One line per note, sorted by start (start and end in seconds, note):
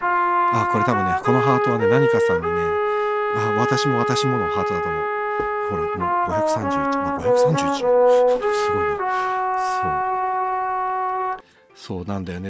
0.01 0.91 F4
0.91 1.21 F#4
1.24 1.79 G#4
1.79 2.39 A#4
2.42 6.00 G#4
6.00 6.30 F4
6.30 6.60 D#4
6.60 7.20 C#4
7.21 7.51 B3
7.51 7.79 C#4
7.79 8.39 B3
8.39 8.98 G#4
8.98 11.38 F#4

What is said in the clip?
あ、これ多分ね、このハートはね、何かさんにね、あ、私も私ものハートだと思う。ほら、もう531、まあ、531? すごいな。そう。そうなんだよね。